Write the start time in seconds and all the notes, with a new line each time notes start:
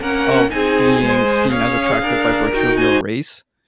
0.00 A#3 C#4 A#4 F#5
0.49 C4 D#4 G#4 G#5
1.01 G#3 G#4 C5
1.49 C#4 C#5 F5
2.02 D4 A#4
2.52 D#4 F#4 G5
2.76 C5 G#5